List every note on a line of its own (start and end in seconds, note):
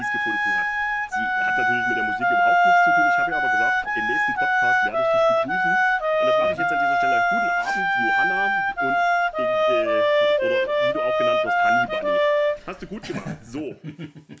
0.00 1.09 G#5
1.11 2.20 F#5
2.20 3.29 F5
3.29 3.84 F#5
3.84 4.36 G#5
4.36 4.90 F#5
4.91 5.46 E5
5.47 6.00 F#5
6.00 6.54 D#5
6.56 7.65 F5
7.65 8.74 G5
8.76 9.30 F5
9.32 9.84 D#5
9.84 10.38 D5
10.38 10.66 C5
10.66 10.93 D5
10.93 11.45 D#5
11.45 11.86 F5
11.87 12.01 D#5
12.02 12.56 D5